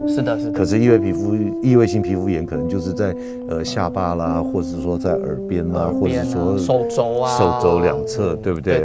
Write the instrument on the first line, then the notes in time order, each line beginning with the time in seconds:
tuba
0.00 D4
0.86 E4
1.69 F4
2.52 B3
4.25 C4
5.06 G3
5.89 C4
6.75 A#3
7.57 A3